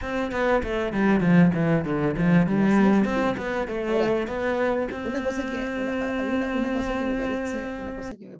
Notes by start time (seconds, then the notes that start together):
0.01 C4
0.31 B3
0.63 A3
0.92 G3
1.20 F3
1.54 E3
1.85 D3
2.17 F3
2.46 G3
3.04 C4
3.37 B3
3.67 A3
4.27 B3
4.91 C4